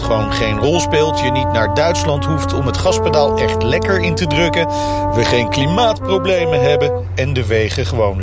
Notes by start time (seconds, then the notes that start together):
0.00 C#4
0.70 D4
2.12 C#4
2.84 A3
4.22 D4
5.99 C4
6.32 B3